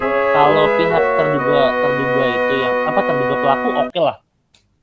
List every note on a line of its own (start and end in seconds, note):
0.00 0.45 C#4
0.00 0.89 G#4
0.00 0.47 C#5
0.00 1.38 E5
0.47 0.93 G#3
0.47 0.93 B4
0.89 1.37 A#3
0.89 3.89 F#4
0.89 1.38 C#5
1.37 3.90 B3
1.37 3.90 B4
1.37 3.90 D#5